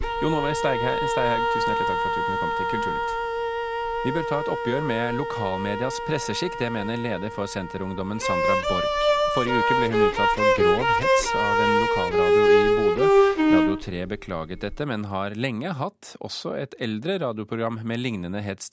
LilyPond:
\new Staff \with { instrumentName = "violin" } { \time 4/4 \tempo 4 = 139 ais'1~ | ais'1~ | ais'1~ | ais'1~ |
ais'2. c''4 | d''2 ais'4 gis'8 ais'8 | c''8 gis'8 ais'8 c''8 ais'2 | gis'2 g'4 dis'4 | }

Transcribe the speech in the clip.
Jon Ove Steighaug, tusen hjertelig takk for at du kunne komme til Kulturnytt. Vi bør ta et oppgjør med lokalmedias presseskikk, det mener leder for Senterungdommen Sandra Borch. Forrige uke ble hun utsatt for grov hets av en lokalradio i Bodø. Radio 3 beklaget dette, men har lenge hatt også et eldre radioprogram med lignende hets